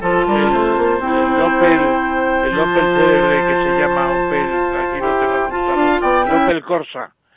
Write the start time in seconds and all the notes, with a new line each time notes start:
0.00 F3 F4 A4 A5
0.27 G3 A#4
0.51 A3 C5
0.77 A#3
0.99 C4 E4 G5
2.50 F3 F4 A5
4.48 F4
4.99 E4 G4 G5
5.49 F4 A5
5.74 D4 F5
6.01 B3 D5 G5
6.25 C#4 E4 E5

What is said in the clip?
el, Opel, el Opel célebre que se llama Opel, aquí lo tengo apuntado, el Opel Corsa.